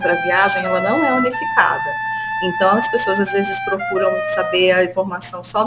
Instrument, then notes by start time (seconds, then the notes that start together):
trumpet
0.00 G5
0.64 E5
1.32 A5
3.26 G5
3.79 F5
3.95 D#5